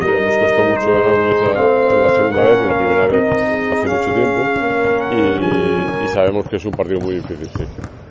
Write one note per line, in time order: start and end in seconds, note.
0.00 0.79 G3
0.00 1.54 D#4
0.00 0.77 A#4
0.00 0.76 D#5
0.76 1.56 G#3
0.76 1.54 G#4
0.76 1.53 C5
1.54 2.34 A3
1.54 2.31 C4
1.54 2.30 C5
1.54 2.31 F5
2.30 3.09 C#4
2.30 3.45 A#4
2.30 2.69 F#5
2.37 3.11 A#3
2.70 3.08 F5
3.09 3.87 C4
3.09 3.86 D#4
3.09 3.86 D#5
3.47 4.62 G#4
3.86 6.16 C#4
3.86 4.60 C#4
3.86 5.00 F5
4.60 5.37 A#3
4.60 5.39 A#4
5.00 5.38 F#5
5.39 5.76 F3
5.39 5.79 G#4
5.39 6.16 G#5
5.76 6.15 F#3
5.83 6.16 A#4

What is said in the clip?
Ya nos costó mucho ganarles a- la segunda vez, pero la primera vez hace mucho tiempo. Y, y sabemos que es un partido muy difícil, sí.